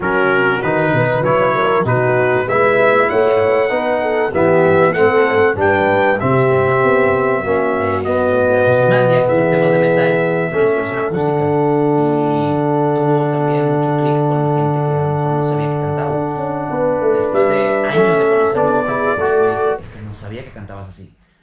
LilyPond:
<<
  \new Staff \with { instrumentName = "trumpet" } { \time 4/4 \tempo 4 = 97 ais'4 b'4 cis''4 b'4 | e''4 fis''2 e''4 | fis''4 g''4 e''2~ | e''4 dis''2 e''4~ |
e''2 fis''2~ | fis''1~ | fis''1 | e''2 d''2 | }
  \new Staff \with { instrumentName = "horn" } { \time 4/4 fis'4. b'4 ais'8 fis'4 | b'4 cis''4 b'8 a'8 g'4 | a'4 b'4 g'2 | fis'2. gis'4~ |
gis'4 a'2.~ | a'1~ | a'2. b'4~ | b'4 a'4. gis'8 a'4 | }
  \new Staff \with { instrumentName = "trombone" } { \time 4/4 cis'4 dis'4 e'4 dis'4 | e'2 dis'4 b4 | c'4 d'4 c'2 | cis'4 b2.~ |
b4 cis'4 d'2~ | d'1~ | d'1~ | d'4 cis'4 d'8 e'8 fis'4 | }
  \new Staff \with { instrumentName = "tuba" } { \time 4/4 fis4 dis8 b,8 fis4 b,4 | gis4 a4 b4 e4 | a4 g4 c4 b4 | ais4 b4 b,4 e4~ |
e4 a4 d2~ | d1~ | d2 d'8 cis'8 b8 a8 | g4 a4 b4 a4 | }
>>